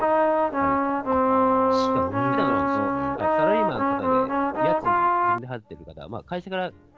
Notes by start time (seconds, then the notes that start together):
0.00 D#4
0.52 C#4
1.04 C4
2.11 C#4
3.19 D#4
3.76 C#4
4.01 C4
4.27 C#4
4.55 D#4
4.85 F4